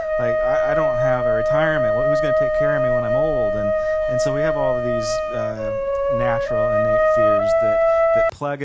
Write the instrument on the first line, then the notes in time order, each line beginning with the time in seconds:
flute
0.00 D#5
5.55 C#5
6.46 D#5
7.38 E5